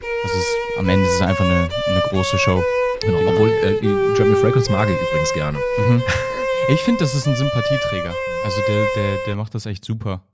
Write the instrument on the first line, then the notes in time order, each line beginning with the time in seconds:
violin
0.02 A#4
0.83 B4
1.26 C#5
1.70 D5
2.15 C#5
2.55 B4
3.01 A4
3.82 G4
4.66 C5
5.54 B4
5.97 C5
7.23 D5
8.09 C5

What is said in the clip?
Also es ist, am Ende ist es einfach eine, eine große Show. Genau, obwohl äh, Jeremy Fragrance mag ich übrigens gerne. Mhm. Ich finde, das ist ein Sympathieträger. Mhm. Also der, der, der macht das echt super.